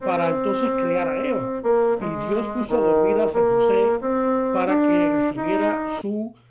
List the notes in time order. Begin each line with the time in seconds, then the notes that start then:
0.01 C4
1.63 A#3
2.00 G#3
2.68 D#3
3.32 A#3
4.01 C4
4.66 D4
5.35 D#4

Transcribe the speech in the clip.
para entonces crear a Eva y Dios puso a dormir a San José para que recibiera su